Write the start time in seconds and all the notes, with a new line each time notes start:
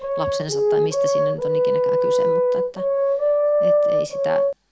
0.00 C#5
0.48 G#4
0.90 C#5
1.38 B4
2.75 C#5
3.18 D5
4.09 C#5